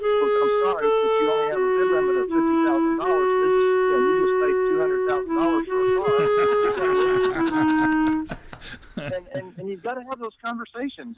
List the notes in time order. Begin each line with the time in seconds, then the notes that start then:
0.00 G#4
0.78 A4
1.52 F#4
2.27 E4
3.01 F#4
5.25 E4
5.66 F#4
6.00 G#4
6.76 F#4
7.34 E4
7.48 D#4